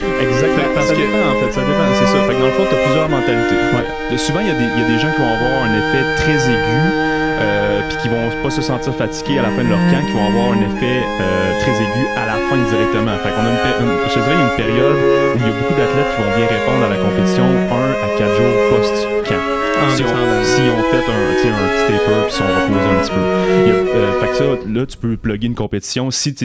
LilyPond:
<<
  \new Staff \with { instrumentName = "violin" } { \time 4/4 \tempo 4 = 78 c''2 d''4 dis''4 | f''4 g''2.~ | g''1 | ais''2 gis''2~ |
gis''4 fis''4 f''4 cis''4 | f''2 dis''2~ | dis''4 e''4 fis''4 gis''4~ | gis''4 fis''8 e''8 dis''8 e''8 dis''4 | }
  \new Staff \with { instrumentName = "violin" } { \time 4/4 g'4 c''4 b'4 c''4 | ais'1~ | ais'1~ | ais'2 c''2 |
cis''4 dis''4 cis''4 gis'4 | cis''2. c''4~ | c''4 cis''4 b'2 | e''8 dis''8 cis''8 b'8 ais'4 b'4 | }
  \new Staff \with { instrumentName = "viola" } { \time 4/4 dis'2 g'2 | f'4 dis'2.~ | dis'1~ | dis'1 |
f'4 gis'2 f'4 | gis'4 ais'2 gis'4~ | gis'2 fis'4 e'8 fis'8 | gis'4 cis'4 fis'2 | }
  \new Staff \with { instrumentName = "cello" } { \time 4/4 c'4 gis4 g4 c'4 | d'4 dis'2 dis4~ | dis1 | g8 f8 g4 gis2 |
cis'4 c'4 cis'4 cis4 | cis'8 c'8 ais8 gis8 fis4 gis4~ | gis4 cis'8 dis'8 e'8 dis'8 e'8 dis'8 | cis'8 b8 ais8 gis8 fis4 b4 | }
>>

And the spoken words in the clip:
Exactement. ça dépend, en fait. Ça dépend. C'est ça. Fait que dans le fond, tu as plusieurs mentalités. Euh, souvent, il y, y, a des gens qui vont avoir un effet très aigu, puis qui vont pas se sentir fatigués à la fin de leur camp, qui vont avoir un effet très aigu à la fin directement. Fait qu'on a une, je te dirais, il y a une période où il y a beaucoup d'athlètes qui vont bien répondre à la compétition 1 à 4 jours post-camp. En si descendant. On, si on fait un, un petit taper puis sont reposés un petit peu. Il y a, euh, fait que ça, là, tu peux plugger une compétition si tu